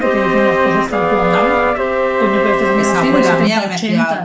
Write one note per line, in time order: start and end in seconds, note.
0.00 0.88 C4
0.00 0.88 G4
0.00 0.88 C5
0.00 0.87 D#5
0.88 1.76 B3
0.88 1.75 G#4
0.88 1.77 D5
0.88 1.74 F5
1.74 3.47 C4
1.74 3.47 G4
1.74 3.47 C5
1.74 3.47 E5